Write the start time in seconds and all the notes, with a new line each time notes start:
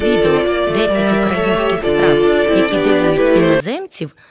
0.00 D4 F4 A4 D5
0.22 C4
0.46 A#3 D5
0.67 A3
0.88 G3 A#4 E5
1.33 A3 A4 C#5
1.56 G4
1.81 D3 F4 A4 D5
2.23 D4
2.47 C4 E4
2.69 B3 D4 G4
3.16 A3 E4 B4
3.39 C5